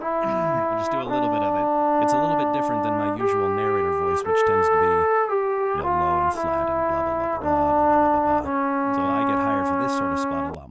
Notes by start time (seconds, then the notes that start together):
0.00 E4
1.08 D4
3.19 G4
4.24 A4
5.28 G4
5.82 F4
6.35 E4
7.41 D4
8.43 C#4